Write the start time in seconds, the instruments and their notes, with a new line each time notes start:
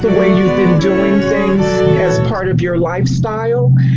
0.00 cello F#3, viola A3, violin F#4
0.06 violin D5
0.43 cello G#3, viola B3
0.77 viola C#4, violin E4 C#5
0.84 cello A3
1.18 cello G#3, violin F#4
1.34 violin G#4
1.55 cello F#3, viola F#4, violin A4 D5
1.93 cello E3, violin C#5